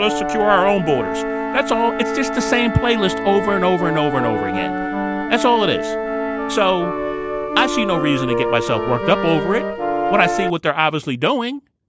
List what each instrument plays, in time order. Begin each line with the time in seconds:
0.00 bassoon D3, clarinet D4, oboe A4, flute F#5
0.76 bassoon A3, clarinet C#4, flute E5
3.03 bassoon A2
3.76 bassoon D3, clarinet D4, flute F#5
4.13 bassoon E3
4.50 bassoon F#3
4.91 bassoon G3
5.25 bassoon A3, flute E5
6.01 clarinet C#4
6.37 flute D5
6.76 bassoon D3, clarinet F#4
7.48 bassoon D4, clarinet F4
7.89 bassoon C4
8.26 bassoon A#3, oboe A#4
8.65 bassoon A3
8.98 bassoon G3, clarinet G4
9.38 flute D#5
9.77 bassoon D3, clarinet F4, flute F5
10.14 oboe A4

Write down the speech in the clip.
Let's secure our own borders. That's all. It's just the same playlist over and over and over and over again. That's all it is. So I see no reason to get myself worked up over it when I see what they're obviously doing.